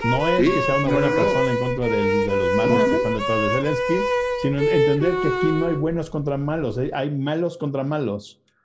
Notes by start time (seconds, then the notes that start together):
0.00 A#4
0.19 B4
0.45 C#5
0.86 B4
1.82 A#4
2.28 B4
3.17 C#5
3.63 B4
4.58 A4
4.99 F#4